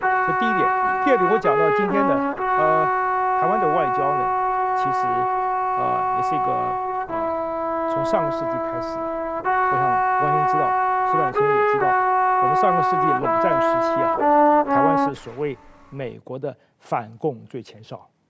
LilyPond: \new Staff \with { instrumentName = "trombone" } { \time 4/4 \tempo 4 = 127 fis'2. gis'4 | cis'4 fis'2.~ | fis'1~ | fis'2. e'4~ |
e'1 | fis'1 | gis'4 fis'2. | e'2 d'4 cis'4 | }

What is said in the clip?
这第一点，第二点，我讲到今天的呃，台湾的外交呢，其实啊、也是一个啊、呃，从上个世纪开始了。我想王先生知道，石板先生也知道，我们上个世纪冷战时期啊，台湾是所谓美国的反共最前哨，